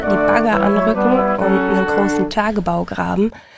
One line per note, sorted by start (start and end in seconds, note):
0.00 0.49 D3
0.00 0.46 A3
0.00 0.45 F#4
0.00 0.47 D5
0.48 0.72 E3
0.48 0.71 G3
0.48 0.94 E4
0.48 0.93 C#5
0.72 0.93 F#3
0.72 0.93 A3
0.93 1.39 G3
0.93 1.39 B3
0.93 1.15 D4
0.93 1.39 B4
1.15 1.37 E4
1.39 1.84 F#3
1.39 1.84 C#4
1.39 2.30 F#4
1.39 2.30 A4
1.84 2.30 D3
1.84 2.30 D4